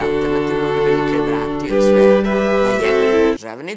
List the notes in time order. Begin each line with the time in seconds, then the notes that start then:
0.00 D3 D4 F#4 A4
1.69 G3 G4 B4
2.24 G4 B4 E5
2.79 C4 F#4 A4
3.12 E4